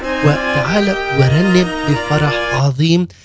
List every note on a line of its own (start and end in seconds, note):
0.00 0.65 C4
0.00 0.32 D#4
0.00 0.34 C5
0.00 0.65 G#5
0.32 0.64 F4
0.32 0.66 D5
0.64 2.59 A#3
0.64 1.28 G4
0.64 1.94 D#5
0.64 1.29 G5
1.29 1.61 F4
1.29 2.28 A#5
1.63 1.95 D#4
1.94 2.59 F4
1.94 2.59 D5
2.29 2.60 G#5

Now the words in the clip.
وتعال ورنم بفرح عظيم.